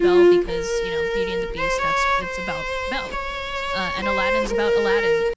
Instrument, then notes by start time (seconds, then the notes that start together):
viola
0.00 F4
0.47 A#4
1.57 C5
1.78 C#5
2.21 C5
3.11 C#5
4.01 C5
4.49 A#4